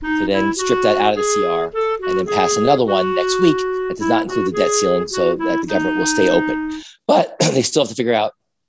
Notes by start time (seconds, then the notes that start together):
0.02 D#4
0.31 E4
0.56 F#4
1.13 G#4
1.72 A4
1.99 F#4
2.24 G#4
2.85 F#4
3.97 E4
4.26 F#4
4.51 G#4
5.10 F#4
5.36 E4
5.66 D#4